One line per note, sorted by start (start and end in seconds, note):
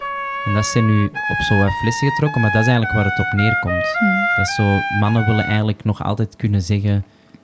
0.00 1.11 C#5
1.13 1.66 G#5
1.66 2.23 A#5
2.24 2.80 G#5
2.82 3.36 F#5
3.36 3.64 F5
3.66 3.94 D#5
3.94 4.47 F5
4.47 5.03 G5
5.04 5.17 G#5
5.17 5.59 F#5